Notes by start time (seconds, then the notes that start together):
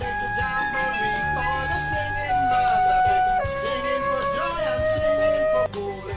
0.00 G#5
2.26 F#5
3.39 C#5
4.55 D#5